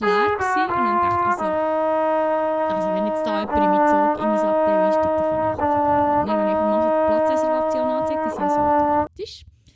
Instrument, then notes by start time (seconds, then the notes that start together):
trombone
0.02 G#4
0.38 F#4
0.68 F4
1.38 D#4
3.50 D4
4.18 D#4
5.59 D4
6.26 D#4
8.39 D4